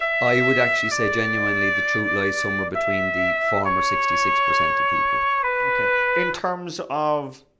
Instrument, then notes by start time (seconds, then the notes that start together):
trumpet
0.00 E5
0.90 D5
2.74 E5
3.64 C#5
5.43 B4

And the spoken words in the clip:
I would actually say genuinely the truth lies somewhere between the former 66% of people. Okay. In terms of